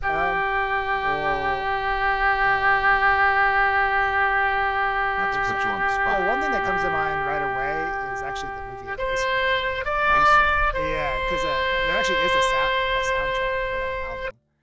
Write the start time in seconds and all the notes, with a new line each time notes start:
0.02 G4
8.98 C5
9.85 D5
10.73 C5